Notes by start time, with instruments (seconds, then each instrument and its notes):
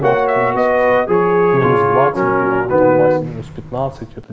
0.00 tuba A#3, trombone F#4, horn C#5, trumpet F#5
0.27 trumpet E5
0.54 tuba B3, horn B4, trumpet D#5
1.06 tuba F3, horn G#4, trombone G#4, trumpet C#5
1.62 tuba C#3, trombone F4
2.13 tuba F#3, trombone C#4, horn F#4, trumpet A#4
2.69 tuba D#3, trombone B3, trumpet B4